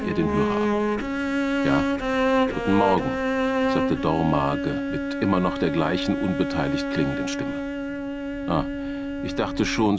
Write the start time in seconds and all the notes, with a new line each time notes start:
0.00 G#3
1.01 C#4
1.99 C4
2.51 A#3
2.98 C4
3.95 C#4